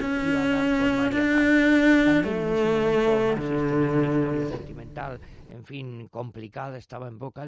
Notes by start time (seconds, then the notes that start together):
0.00 C#4
1.12 D4
2.24 A3
3.37 D3